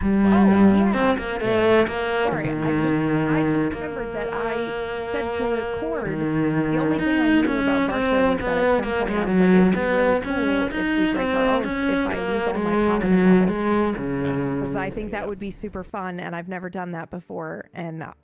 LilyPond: \new Staff \with { instrumentName = "cello" } { \time 4/4 \tempo 4 = 129 g2 c'8 ais8 a4 | ais4 dis2. | ais1~ | ais4 dis2 dis'4 |
cis'4 c'4 b4 ais8 gis8 | fis4 b4 cis'4 dis'4 | c'4 cis'4 ais4 gis4 | fis4 gis4 cis2 | }